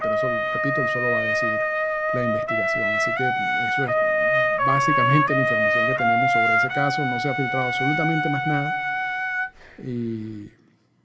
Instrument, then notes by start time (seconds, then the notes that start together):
trumpet
0.00 D#5
2.47 E5
3.16 F#5
3.87 D#5
4.58 C#5
5.27 D#5
5.98 F5
6.69 F#5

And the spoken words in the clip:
Pero eso, repito, solo va a decir la investigación. Así que eso es básicamente la información que tenemos sobre ese caso. No se ha filtrado absolutamente más nada. Y,